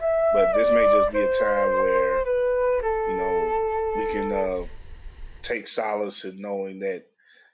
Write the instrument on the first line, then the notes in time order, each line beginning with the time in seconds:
flute
0.00 E5
0.52 D5
1.13 C5
2.24 B4
2.81 A4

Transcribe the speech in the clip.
but this may just be a time where, you know, we can uh, take solace in knowing that